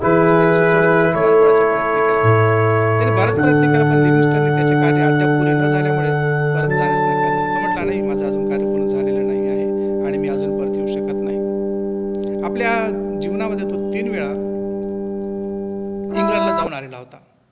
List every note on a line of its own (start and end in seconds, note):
0.00 1.14 E3
0.00 3.32 E4
0.00 1.11 G#4
0.00 1.13 B4
1.12 2.22 A3
1.12 7.75 A4
1.12 3.36 C#5
2.22 3.33 A2
3.32 6.66 D3
3.32 16.10 D4
3.32 6.69 F#5
6.66 7.77 F#3
6.66 7.79 A5
7.75 16.67 G3
7.75 16.64 B4
7.75 16.67 G5
16.10 16.66 E4